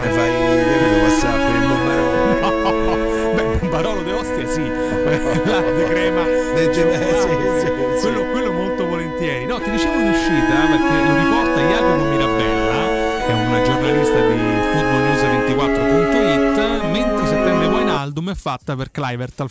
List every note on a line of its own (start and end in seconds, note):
0.00 3.61 E4
0.00 0.59 E4
0.00 1.19 B4
0.00 2.40 G#5
0.59 1.19 D#4
1.19 1.77 C#4
1.19 3.59 C#5
1.77 2.37 B3
2.39 3.58 A3
2.39 9.60 F#5
3.59 9.59 B3
3.59 9.58 D#4
3.59 10.81 B4
9.58 13.18 E4
9.58 10.21 E4
9.58 12.01 G#5
10.21 10.79 D#4
10.79 11.39 C#4
10.79 13.20 C#5
11.41 12.00 B3
12.00 13.20 A3
12.00 14.36 F#5
13.18 14.40 B3
13.18 15.58 D#4
13.18 13.80 B4
13.83 14.38 A4
14.36 15.60 C4
14.36 17.38 G#4
14.36 15.56 G#5
15.58 16.78 C#4
15.58 16.79 C#4
15.58 16.79 E5
16.79 17.98 G#3
16.79 17.98 C4
16.79 17.98 D#5
17.39 17.98 F#4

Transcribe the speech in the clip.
mi fai, capito, passare per un bombarolo. No, beh, Bombarolo de Ostia sì, là di crema De- de- cioccolato, sì, sì. sì. Quello, quello molto volentieri. No, ti dicevo in uscita perché lo riporta Jacopo Mirabella, che è un giornalista di footballnews24.it, mentre si attende Wijnaldum è fatta per Clivert al